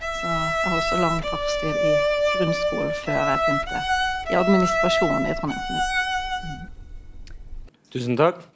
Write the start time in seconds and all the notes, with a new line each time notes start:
0.00 E5
1.22 D5
3.06 E5
3.66 F#5
4.25 E5
5.47 F#5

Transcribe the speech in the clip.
Så jeg har også lang fartstid i grunnskolen før jeg begynte i administrasjonen i Trondheim kommune. Tusen takk.